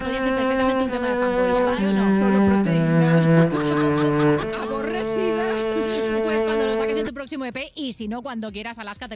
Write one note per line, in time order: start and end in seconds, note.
0.00 0.88 C4
0.88 1.76 B3
1.76 2.64 G3
2.64 3.51 E3
3.51 4.39 D3
4.41 7.06 A3